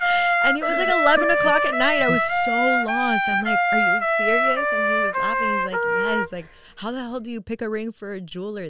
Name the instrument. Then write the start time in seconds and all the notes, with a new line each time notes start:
trumpet
0.00 F5
0.61 E5
1.16 D5
1.72 E5
2.29 F5
2.87 G5
3.45 F5
4.00 E5
4.56 D5
5.14 C5
5.72 A#4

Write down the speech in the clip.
and it was like 11 o'clock at night. I was so lost. I'm like, are you serious? And he was laughing. He's like, yes. Like, how the hell do you pick a ring for a jeweler?